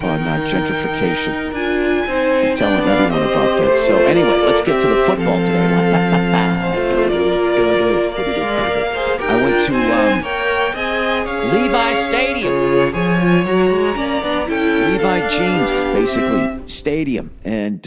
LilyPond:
<<
  \new Staff \with { instrumentName = "violin" } { \time 4/4 \tempo 4 = 116 g''2. gis''4~ | gis''4 g''8 f''8 dis''4 c''4 | d''4 e''4 f''2~ | f''4.~ f''16 d''2 f''16~ |
f''4.~ f''16 g''4 gis''4 g''16~ | g''8. gis''4 f''2~ f''16 | cis''4 gis''4 ais''2 | g''4 f''2 e''4 | }
  \new Staff \with { instrumentName = "violin" } { \time 4/4 ais'1 | c''4 d''4 c''2 | ais'8 a'8 g'4 a'2~ | a'8. c''4 ais'2 d''16~ |
d''4~ d''16 c''8 ais'4 c''4 cis''16~ | cis''8. dis''4 cis''2~ cis''16 | gis'4 cis''2 d''4 | a'2 g'2 | }
  \new Staff \with { instrumentName = "viola" } { \time 4/4 dis'2. f'4 | dis'4 d'4 g'4. f'8~ | f'4 c'2.~ | c'4 f'2~ f'8. ais'16~ |
ais'4~ ais'16 gis'8 g'8 f'8 dis'4 ais'16~ | ais'8. gis'2.~ gis'16 | f'4 gis'8 f'8 fis'4 cis'8 d'8 | e'4 d'2 c'4 | }
  \new Staff \with { instrumentName = "cello" } { \time 4/4 dis2 dis'4 d'4 | c'4 b4 c'4 a4 | ais4 c'4 f2~ | f4 a8. ais2~ ais16~ |
ais16 gis8 ais4 dis'8 d'8 c'4 ais16~ | ais8. c'4 cis'2~ cis'16 | cis4 f4 fis8 gis8 ais8 b8 | cis'4 d'4 b4 c'4 | }
>>